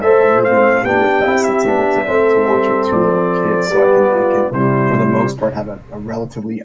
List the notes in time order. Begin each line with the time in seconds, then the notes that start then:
0.00 A3 A4 C5 E5
0.43 C4 F5
0.81 B3 D4 G4 G5
1.23 C4 E4
1.43 E5
1.65 B3 D4
2.05 A3 C4 A4
2.46 G3
2.91 F3 D5
3.69 G3 B3 G4
4.11 F4
4.51 C3 G3 E4 C5